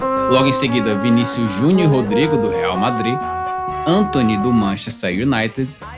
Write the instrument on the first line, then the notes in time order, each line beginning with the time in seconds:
trombone
0.00 C4
0.66 C#4
1.72 G#3
2.07 A#3
2.73 F#4